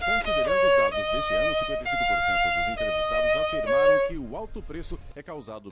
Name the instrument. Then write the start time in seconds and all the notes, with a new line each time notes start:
violin
0.00 F5
0.25 D#5
0.47 C#5
0.91 D#5
1.85 F5
2.76 D#5
3.66 C#5